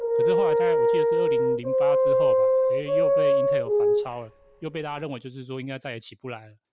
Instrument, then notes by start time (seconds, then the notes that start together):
horn
0.00 A#4
1.63 C5
2.85 C#5
3.66 G#4